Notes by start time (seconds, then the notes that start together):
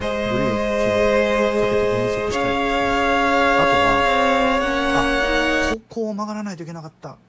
0.00 G#3 G#4 C5 D#5
2.31 C#4 C#5 F5
4.04 C4
4.60 A#3 C#4 F#5
5.22 D#4